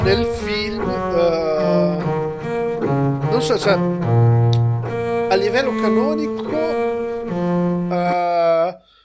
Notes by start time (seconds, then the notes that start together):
0.00 A#3
0.40 G#3
0.83 F#3
1.61 F3
2.03 D#3
2.42 A#3
2.85 C#3
3.23 D#3
3.66 F3
4.03 A#2
4.88 A#3
5.64 A3
6.52 A#3
7.29 F3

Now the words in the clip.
nel film, uh, non so, cioè, a livello canonico, uh,